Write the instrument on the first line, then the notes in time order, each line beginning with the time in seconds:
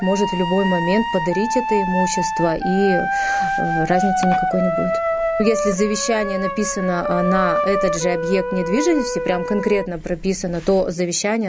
flute
0.00 A#5
1.29 A5
2.60 G5
3.87 F#5
4.50 E5
5.43 D5
5.76 C#5
7.02 D5
7.98 B4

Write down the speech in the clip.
может в любой момент подарить это имущество, и э, разницы никакой не будет. Если завещание написано а, на этот же объект недвижимости, прям конкретно прописано, то завещание